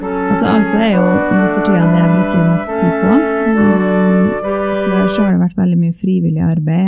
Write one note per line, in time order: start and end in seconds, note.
0.00 0.88 F#3
0.00 0.89 C#4
0.00 0.88 A4
0.00 0.43 A4
0.43 0.87 G#4
0.90 1.34 B3
0.90 2.66 D4
0.90 1.79 F#4
0.90 1.78 D5
1.36 1.77 A3
1.77 2.65 G3
1.77 2.67 B4
1.77 3.55 E5
2.66 3.53 A3
2.66 3.53 C#4
2.66 4.42 A4
3.53 4.41 D3
3.53 4.41 F#4
3.53 5.30 D5
4.41 5.29 G3
4.41 5.30 G4
4.41 5.30 B4